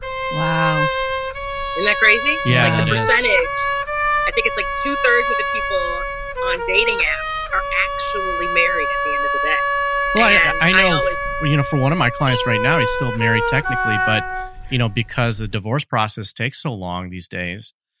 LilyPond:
\new Staff \with { instrumentName = "oboe" } { \time 4/4 \tempo 4 = 132 c''2. cis''4~ | cis''2~ cis''8 a'8 b'8 cis''8~ | cis''8 d''4 cis''2~ cis''8~ | cis''2 b'8 ais'4 dis''8~ |
dis''8 cis''2.~ cis''8~ | cis''1~ | cis''2. b'4~ | b'4 ais'4 fis'2 | }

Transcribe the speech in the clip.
Wow. Isn't that crazy? Yeah, like the it is. percentage. I think it's like two thirds of the people on dating apps are actually married at the end of the day. Well, I, I I know, always- you know, for one of my clients right now, he's still married technically, but you know, because the divorce process takes so long these days,